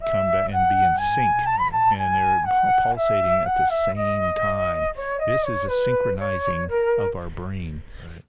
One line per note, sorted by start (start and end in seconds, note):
0.00 0.50 E5
0.50 0.97 F#5
0.97 1.46 G#5
1.46 1.57 A5
1.57 1.69 B5
1.72 1.97 A5
1.97 2.44 G#5
2.44 2.94 F#5
2.96 3.45 E5
3.45 3.70 F#5
3.70 3.95 E5
3.95 4.94 D#5
4.95 5.19 C#5
5.19 5.44 D#5
5.44 5.67 C#5
5.67 6.17 B4
6.19 6.69 C#5
6.69 7.18 A#4